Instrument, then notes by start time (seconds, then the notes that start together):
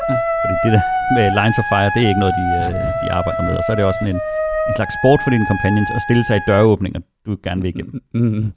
flute
0.00 E5
0.67 F#5
1.32 G#5
2.02 F#5
2.71 E5
4.10 D#5
4.79 G#5